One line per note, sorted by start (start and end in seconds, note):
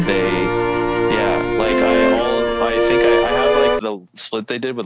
0.00 1.63 A#2
0.00 1.62 D4
0.00 2.73 F4
0.00 1.65 A#4
1.63 2.17 A3
1.63 2.19 C4
1.63 2.16 C5
2.16 2.73 A#3
2.16 3.26 A#3
2.16 3.79 D5
2.73 3.26 F4
2.73 3.27 A#4
3.26 3.79 B3
3.26 3.79 G#4
3.26 3.79 D5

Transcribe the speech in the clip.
They yeah, like I all I think I, I have like the split they did with